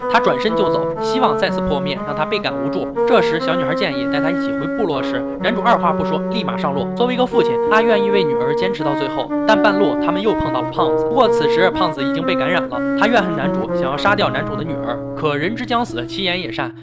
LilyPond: \new Staff \with { instrumentName = "bassoon" } { \time 4/4 \tempo 4 = 123 b4 e4 a4 fis4 | gis4 cis4 ais4 c'4 | cis'2 cis4 fis4~ | fis2. ais4~ |
ais2 dis'4 d'4~ | d'4 dis'4 dis4 ais4 | dis'8 cis'8 c'4 cis'4 gis8 fis8 | f8 cis8 gis4 cis2 | }